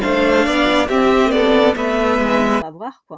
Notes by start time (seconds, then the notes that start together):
0.00 A3 D4 C5 F5
0.45 B3 D5
0.87 C4 G4 E5
1.31 B3 A4 D5
1.74 A3 B3 B4 E5
2.19 G#3